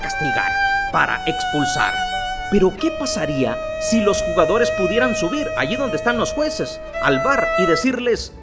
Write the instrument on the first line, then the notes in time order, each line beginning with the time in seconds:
violin
0.00 G5
0.92 F#5
2.79 D#5
6.93 E5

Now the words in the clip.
castigar, para expulsar. Pero ¿qué pasaría si los jugadores pudieran subir allí donde están los jueces, al VAR, y decirles,